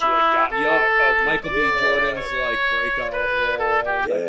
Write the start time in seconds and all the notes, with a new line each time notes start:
0.00 E4
0.50 A4
1.43 D5
2.15 C#5
3.12 B4
3.58 A4
3.85 G4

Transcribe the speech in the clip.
who like got Yup. out. Okay, Michael B. Jordan's like breakout role that